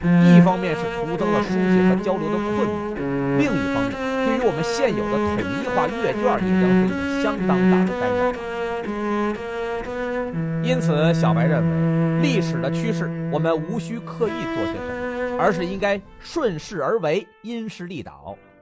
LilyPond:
\new Staff \with { instrumentName = "cello" } { \time 4/4 \tempo 4 = 122 f4 ais4. gis8 fis4 | gis2 cis4 cis'4 | c'4 ais4 gis4 cis'8 b8 | ais8 gis8 fis4 cis'4 fis4 |
b4 ais4 gis4 ais4 | b4 e2.~ | e1~ | e4 e'4 b2 | }